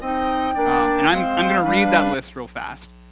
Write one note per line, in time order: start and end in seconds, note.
0.00 0.55 C4
0.00 0.54 D#4
0.00 0.54 D#5
0.00 1.09 G5
0.54 1.10 A#3
0.54 1.09 D4
0.54 1.09 D5
1.09 1.64 G#3
1.09 1.62 C4
1.09 1.64 C5
1.09 2.14 F5
1.62 2.14 G3
1.62 2.14 D4
1.62 2.14 B4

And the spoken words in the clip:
um, and I'm, I'm going to read that list real fast.